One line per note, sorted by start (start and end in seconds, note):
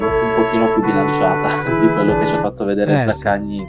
0.00 0.80 A3
0.00 0.82 E4
0.00 1.63 A4
0.00 0.80 C#5
0.82 1.64 D3
0.82 1.64 F#4
0.82 2.46 B4
1.63 2.46 E3
1.63 2.06 E4
1.63 2.45 G#4
2.07 2.46 D4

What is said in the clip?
un pochino più bilanciata di quello che ci ha fatto vedere eh, Zaccagni sì.